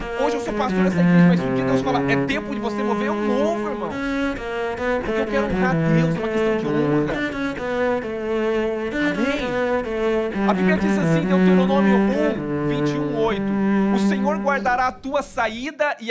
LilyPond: \new Staff \with { instrumentName = "cello" } { \time 4/4 \tempo 4 = 131 ais4 gis8 fis8 f4 c4 | cis4 gis2.~ | gis8 cis'4 ais4 b8 a8 gis8 | fis8 e4 a4 d4 d'8 |
cis'8 b4 a2 d'8 | cis'8 b4 a4 g8 fis8 g8 | e8 fis4 g4 a8 d4~ | d4 g2. | }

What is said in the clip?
Hoje eu sou pastor dessa igreja, mas um dia Deus falar, é tempo de você mover, eu movo, irmãos. Porque eu quero honrar Deus, é uma questão de honra. Amém? A Bíblia diz assim, Deuteronômio 1, 21, 8: O Senhor guardará a tua saída e